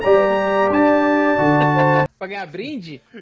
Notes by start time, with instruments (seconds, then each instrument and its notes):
0.00 tuba G3, trombone G4, horn D5, trumpet A#5
0.69 tuba D4, trumpet A5
1.37 tuba D3, trombone F#4
1.74 horn C5